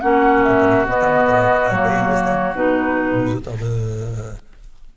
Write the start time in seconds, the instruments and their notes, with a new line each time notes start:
0.00 bassoon A#3, clarinet C#4, oboe F#4, flute F#5
0.43 flute E5
0.87 clarinet B3, bassoon B3, flute D#5
1.70 bassoon F#3, clarinet A#3, flute C#5
2.53 bassoon B2, clarinet D#4, flute B4